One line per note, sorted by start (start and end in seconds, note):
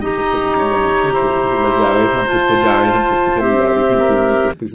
0.00 1.12 D#4
0.00 2.28 G4
0.00 0.57 D#5
0.00 2.28 A#5
0.57 1.13 C#5
1.12 2.26 E4
1.12 3.96 C5
2.26 3.39 F4
2.26 3.40 F4
2.26 3.39 A5
3.39 4.53 C4
3.39 4.53 G4
3.39 4.52 E5
3.98 4.54 A#4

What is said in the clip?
muchas personas lo han hecho sobre las llaves, han puesto llaves, han puesto celulares encima y yo pues